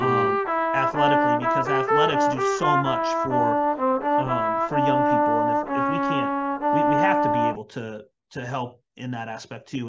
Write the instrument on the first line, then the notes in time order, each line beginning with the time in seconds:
trombone
0.00 G4
0.46 E4
0.94 D4
1.41 E4
1.66 G4
1.87 A4
2.12 D4
2.36 G4
2.61 F4
2.84 E4
3.30 D4
3.77 C4
4.01 D4
4.28 E4
4.71 D4
5.66 C#4
6.60 D4